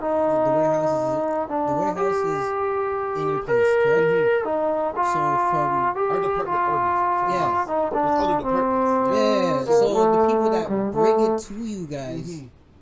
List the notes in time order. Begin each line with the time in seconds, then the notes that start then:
0.00 D#4
1.48 D4
1.96 G4
3.47 A#4
4.44 D#4
4.96 F4
5.95 G4
6.45 F4
7.67 D#4
7.93 D4
8.42 C4
9.65 A#3
9.90 A3
10.68 G3
10.92 A3